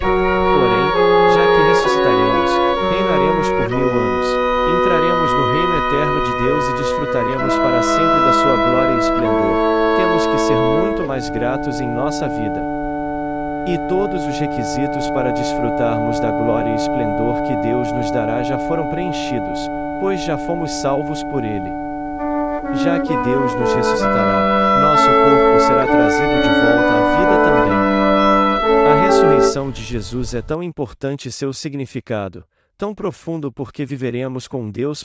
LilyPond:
<<
  \new Staff \with { instrumentName = "oboe" } { \time 4/4 \tempo 4 = 65 cis''1 | dis''1 | e''2 cis''2 | fis''1~ |
fis''1~ | fis''1~ | fis''2 e''2 | fis''2 e''2 | }
  \new Staff \with { instrumentName = "flute" } { \time 4/4 ais'4 gis'8 ais'8 b'4 ais'4 | b'1~ | b'2 a'2~ | a'1~ |
a'1~ | a'1~ | a'4 b'2 a'4~ | a'4 b'2 a'8 g'8 | }
  \new Staff \with { instrumentName = "horn" } { \time 4/4 fis'4 gis'4 fis'8 f'8 fis'4~ | fis'1 | e'1 | d'1~ |
d'1~ | d'1~ | d'2. cis'4 | d'2. cis'4 | }
  \new Staff \with { instrumentName = "bassoon" } { \time 4/4 fis4 f4 cis4 fis4 | b,2. b4 | gis2 a2 | d1~ |
d1~ | d1 | d'8 cis'8 b8 a8 g4 a4 | d'8 cis'8 b8 a8 g4 a4 | }
>>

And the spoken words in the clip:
Porém, já que ressuscitaremos, reinaremos por mil anos, entraremos no reino eterno de Deus e desfrutaremos para sempre da Sua glória e esplendor, temos que ser muito mais gratos em nossa vida. E todos os requisitos para desfrutarmos da glória e esplendor que Deus nos dará já foram preenchidos, pois já fomos salvos por Ele. Já que Deus nos ressuscitará, nosso corpo será trazido de volta à vida também. A ressurreição de Jesus é tão importante seu significado, tão profundo porque viveremos com Deus